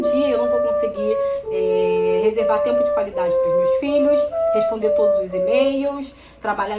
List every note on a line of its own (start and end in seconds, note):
0.00 0.95 D5
0.95 1.43 C#5
1.43 2.37 A4
2.37 3.09 D5
3.12 3.84 C5
3.85 4.31 D5
4.31 4.79 E5
4.81 5.29 D5
5.29 5.77 C#5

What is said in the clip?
dia eu não vou conseguir é, reservar tempo de qualidade para os meus filhos, responder todos os e-mails, trabalhar